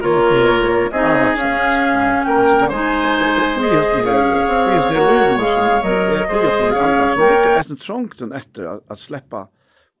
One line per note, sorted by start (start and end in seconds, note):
0.00 0.90 A#3
0.00 0.90 F4
0.00 0.90 A#4
0.00 0.91 C#5
0.91 1.35 C4
0.91 1.37 D#4
0.91 2.26 G#4
0.91 1.36 D#5
1.35 2.24 C#4
1.35 2.72 C#4
1.35 2.23 F5
2.23 2.70 A#3
2.23 2.69 A#4
2.23 2.68 G5
2.69 4.04 G#3
2.69 3.58 D#4
2.69 4.03 C5
2.69 3.60 G#5
3.58 4.93 G#4
3.58 4.04 D#5
4.04 4.47 C#4
4.04 6.28 C#5
4.04 4.92 F5
4.47 4.92 C4
4.92 5.36 A#3
4.92 5.37 F#4
4.92 5.37 F#5
5.36 5.81 G#3
5.36 5.82 G#4
5.36 5.82 F5
5.82 6.27 F#3
5.82 6.27 A#4
5.82 6.70 D#5
6.28 6.74 G#3
6.28 7.17 G#4
6.28 6.72 C5
6.70 7.15 C#4
6.70 7.62 C#5
6.70 7.15 F5
7.15 7.60 A#3
7.15 7.62 A#4
7.15 7.62 G5